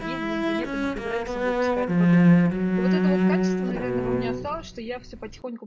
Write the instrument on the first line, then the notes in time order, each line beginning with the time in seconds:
cello
0.00 E4
0.65 C#4
0.97 A#3
1.26 B3
1.88 F3
2.50 F#3
3.80 B2